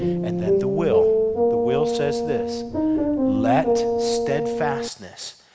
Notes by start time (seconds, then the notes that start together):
0.00 F3
0.45 G3
0.89 A3
1.35 A#3
2.73 D#4
2.97 D4
3.17 C4
3.63 A#3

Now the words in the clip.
And then the will. The will says this let steadfastness